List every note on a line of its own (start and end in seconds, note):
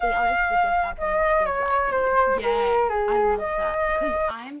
0.00 0.95 F5
0.97 1.45 D#5
1.46 1.91 C#5
1.91 2.39 C5
2.42 2.89 A#4
2.89 3.37 G#4
3.38 4.31 D#5